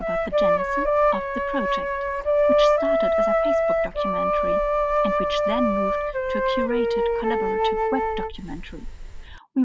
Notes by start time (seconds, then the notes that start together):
0.00 E5
0.31 D5
0.57 C#5
0.85 D5
1.12 C#5
2.24 D5
2.77 E5
3.94 D5
6.13 C5
6.68 A#4
7.23 A4